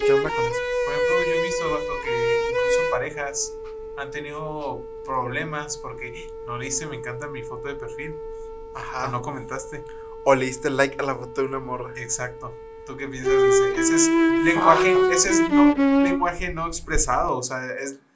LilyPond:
\new Staff \with { instrumentName = "violin" } { \time 4/4 \tempo 4 = 118 gis'8 ais'8 b'2. | ais'4 b'4 a'2~ | a'1~ | a'1~ |
a'1~ | a'1~ | a'2 g'4 e'4~ | e'4 fis'4 e'8 d'8 cis'4 | }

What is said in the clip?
¿Qué onda con eso? Por ejemplo, yo he visto, vato, que incluso parejas han tenido problemas porque no le hice me encanta mi foto de perfil. Ajá. no comentaste. O le diste like a la foto de una morra. Exacto. ¿Tú qué piensas de ese? Ese es lenguaje, ese es no, lenguaje no expresado, o sea, es,